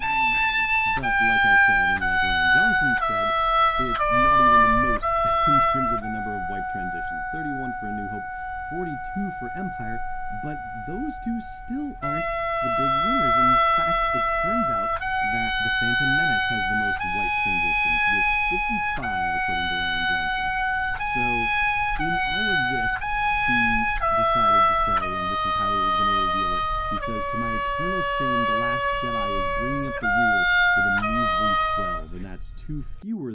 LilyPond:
\new Staff \with { instrumentName = "oboe" } { \time 4/4 \tempo 4 = 60 a''4 g''4 fis''4 e''4 | d''4 e''4 fis''2~ | fis''1 | e''2. fis''4~ |
fis''4 gis''2 fis''4~ | fis''4 gis''4 fis''4 gis''4 | e''4 dis''2 cis''4~ | cis''2 f''4 dis''4 | }